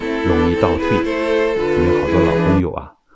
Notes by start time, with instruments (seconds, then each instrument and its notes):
0.00 cello A3, viola C4, violin E4 A4
0.27 cello B3, viola D4
0.50 cello C4, viola E4, violin A4
0.77 cello B3, violin G#4 B4
1.03 cello A3, violin A4 C5
1.56 cello D3, viola F4, violin B4
2.04 viola E4, violin G#4
2.11 cello E3
2.36 viola D4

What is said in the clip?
容易倒退，因为好多老工友啊，